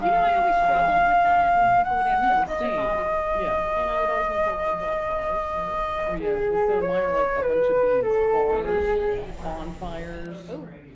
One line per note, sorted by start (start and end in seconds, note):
0.00 1.83 F5
1.83 2.45 F#5
2.47 6.18 D#5
6.19 6.81 G#4
6.81 7.42 C#5
7.42 8.02 B4
8.02 8.63 A4
8.63 9.25 G#4